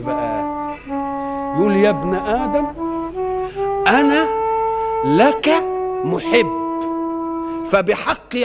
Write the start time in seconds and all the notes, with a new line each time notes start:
0.00 D4
0.83 C#4
2.34 D4
2.73 E4
3.11 F#4
3.51 G4
3.93 A4
5.41 F#4
6.17 E4